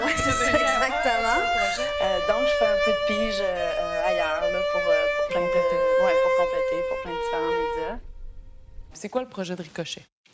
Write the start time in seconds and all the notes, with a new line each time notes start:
0.00 E5
0.89 F5
1.77 D5
3.56 D#5
4.40 D5
5.29 C5
7.05 A#4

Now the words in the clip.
Oui, c'est ça, exactement. Euh, donc, je fais un peu de pige euh, ailleurs là, pour, pour, pour plein compléter. de... Ouais, pour compléter, pour plein de différents médias. C'est quoi le projet de Ricochet?